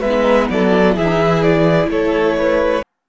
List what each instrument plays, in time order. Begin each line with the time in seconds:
0.00 cello G#3, viola B3, violin B4 E5
0.49 cello F#3, violin A4 D5
0.95 cello E3, viola E4, violin G#4 E5
1.42 violin D5
1.87 cello A3, violin A4 C#5
2.37 violin B4